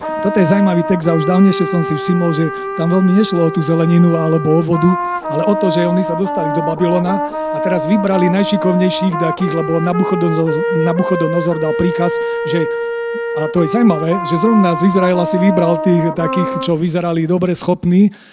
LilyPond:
\new Staff \with { instrumentName = "trombone" } { \time 4/4 \tempo 4 = 115 dis'2 g'2~ | g'1~ | g'4 f'4 dis'2 | d'4 dis'8 d'8 dis'4. d'8 |
dis'4. f'8 g'4 gis'4 | ais'4 c''4 ais'2~ | ais'2 g'4 f'4~ | f'4 dis'2 c'4 | }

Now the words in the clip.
Toto je zaujímavý text a už dávnejšie som si všimol, že tam veľmi nešlo o tú zeleninu alebo o vodu, ale o to, že oni sa dostali do Babylona a teraz vybrali najšikovnejších takých, lebo Nabuchodonozor dal príkaz, že a to je zaujímavé, že zrovna z Izraela si vybral tých takých, čo vyzerali dobre schopní